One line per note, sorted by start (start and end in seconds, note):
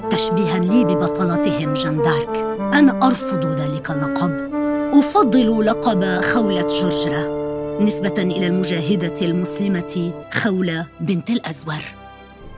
0.00 0.64 A3
0.66 1.30 D3
1.30 1.62 D4
1.62 1.94 C4
1.95 2.25 A#3
2.25 2.56 A3
2.56 3.17 G3
3.17 3.81 C4
3.87 4.49 C#4
4.49 5.13 D4
5.14 10.23 D3